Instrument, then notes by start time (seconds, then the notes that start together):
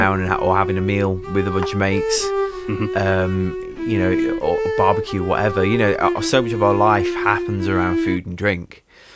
viola
0.00 F#4
1.23 G4
1.90 A4
2.20 G4
2.49 F#4
3.77 E4
4.42 A4
5.06 G4
6.01 F4
6.17 E4
6.32 F4
7.58 E4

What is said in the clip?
down and ha- or having a meal with a bunch of mates. Mhm. Um, you know, or barbecue, whatever. You know, uh, so much of our life happens around food and drink.